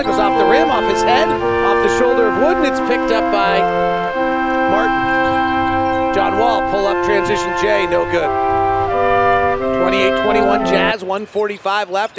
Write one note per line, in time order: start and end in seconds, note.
0.00 0.33 C4
0.00 0.68 E4
0.00 1.38 C5
0.00 0.69 G5
0.33 0.67 A#3
0.69 1.39 A3
0.69 2.74 F4
0.69 1.38 A5
1.38 2.05 A#3
1.38 2.07 D5
1.38 3.09 G5
2.05 3.42 C4
2.05 8.88 C5
2.74 3.43 E4
3.12 4.11 F5
3.43 4.11 F3
3.43 4.12 A4
4.11 6.85 C4
4.11 6.84 E4
4.11 6.82 G5
6.82 8.20 F4
6.82 8.21 F4
6.82 8.18 A5
8.20 8.89 E4
8.20 10.24 G4
8.20 8.87 G5
8.87 9.58 B3
8.87 9.56 D5
8.87 9.55 F5
9.58 10.25 C4
9.58 10.59 C5
9.58 10.26 E5
10.24 10.59 A3
10.24 10.92 C4
10.24 10.58 F5
10.58 10.92 F3
10.58 10.92 A4
10.58 10.92 E5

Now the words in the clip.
It goes off the rim, off his head, off the shoulder of Wood, and it's picked up by Martin. John Wall, pull up transition J, no good. 28 21 Jazz, 145 left.